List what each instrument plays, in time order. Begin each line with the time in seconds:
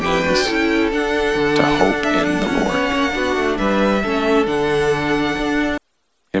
0.00 cello E4, viola G4, violin B4 G5
0.24 cello D4, viola F#4
0.44 cello C#4, viola E4, violin A4
0.92 cello D4, viola D4, violin F#5
1.34 cello D3
1.81 cello D4
2.03 violin E5
2.23 violin F#5
2.46 cello C#4
2.66 cello B3, viola C#4, violin C#5
2.92 cello A#3
3.10 cello B3, viola D4, violin F#4
3.36 cello A3
3.57 cello G3, violin B4 E5
4.02 cello A3, viola C#4, violin A4
4.46 cello D3, viola D4, violin F#5
5.37 cello D4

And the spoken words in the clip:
means to hope in the Lord. Yeah,